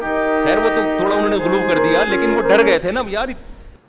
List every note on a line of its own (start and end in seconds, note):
0.00 1.37 D#3
0.00 2.02 D#4
0.00 1.35 G4
0.00 1.36 D#5
1.37 1.71 G#3
1.37 2.73 G#4
1.37 2.05 C5
1.73 2.05 A#3
2.05 2.39 C#4
2.05 2.40 F4
2.05 2.40 A#4
2.40 2.76 A#3
2.40 2.74 C#4
2.40 2.57 C5
2.57 2.74 C#5